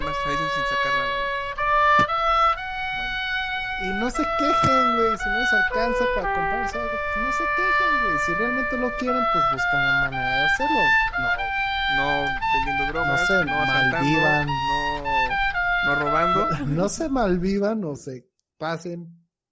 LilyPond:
\new Staff \with { instrumentName = "oboe" } { \time 4/4 \tempo 4 = 116 cis''2. d''4 | e''4 fis''2. | e''2 fis''4 b'4 | g'4 d''2.~ |
d''4. e''4 f''4 g''8~ | g''8 a''4 f''8 g''2 | a''8 g''8 f''4 g''4 a''4 | ais''4 a''8 g''8 f''4 e''4 | }